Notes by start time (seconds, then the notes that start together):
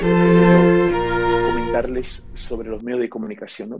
0.00 F3 F4 A4 C5
0.87 A#2 A#4